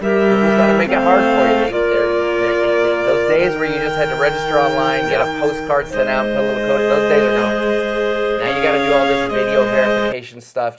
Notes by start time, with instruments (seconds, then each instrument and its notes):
0.00 cello G3, clarinet G4 A#4, violin E5
0.83 cello A3, clarinet C4 C5, violin F5
1.69 cello A#3, clarinet F4 A#4, violin D5
3.38 cello D#3, clarinet D#4, violin G5
5.90 cello G#3, clarinet C5, violin D#5
6.74 clarinet G#4
8.43 cello C#4, clarinet C#5, violin F5
9.29 cello G#3, clarinet C5, violin D#5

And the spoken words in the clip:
Google's got to make it hard for you. They, they're, they're, it, those days where you just had to register online, get Yeah. a postcard sent out, and put a little code, those days are gone. Now you got to do all this video verification stuff.